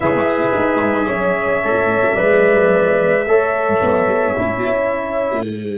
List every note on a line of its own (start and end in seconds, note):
0.00 0.54 E4
0.00 1.63 G#4
0.00 1.06 B4
0.00 5.43 E5
0.55 1.07 D#4
1.06 2.16 C#4
1.06 2.14 C#5
1.63 2.17 A4
2.14 3.26 G#3
2.14 3.26 B4
2.14 3.23 D5
3.26 3.80 A3
3.26 4.35 A4
3.26 5.43 C#5
3.81 4.35 B3
4.35 5.43 C#4
4.35 5.43 E4